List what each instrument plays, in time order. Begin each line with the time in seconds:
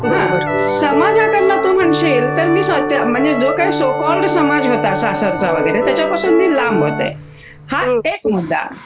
0.00 tuba D3, trombone D4, horn F#4, trumpet F#5
0.45 tuba G3, horn B4, trumpet E5
0.68 trumpet F#5
0.82 trumpet E5 G5
0.90 tuba A3, horn A4
1.36 trombone C#4
1.79 tuba D3, trombone F#4, trumpet D5
2.70 tuba D4
3.13 tuba A3, trombone C#4, trumpet E5
3.55 tuba D3, trombone D4, trumpet F#5
4.91 tuba D4
5.12 tuba C#4
5.36 tuba B3, horn B4
5.57 tuba A3
5.80 tuba G3, trumpet E5
6.23 tuba A3, trombone C#4, horn A4
6.66 tuba D3, trombone A3, trumpet F#5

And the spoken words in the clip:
समाजाकडनं तू म्हणशील तर मी सत्य म्हणजे जो काही सोकॉल्ड समाज होता सासरचा वगैरे त्याच्यापासून मी लांब होते. हा. एक मुद्दा.